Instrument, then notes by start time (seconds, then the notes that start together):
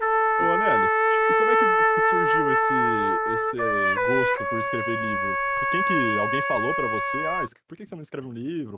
trumpet
0.00 A4
3.58 D5
3.96 B4
4.36 C#5